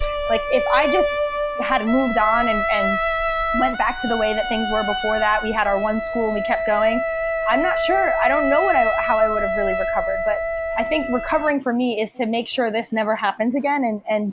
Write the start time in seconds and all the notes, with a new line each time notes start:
0.00 D5
1.86 E5
3.73 F#5
5.64 E5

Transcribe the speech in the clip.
like if I just had moved on and, and went back to the way that things were before that. We had our one school and we kept going. I'm not sure. I don't know what I, how I would have really recovered, but I think recovering for me is to make sure this never happens again and, and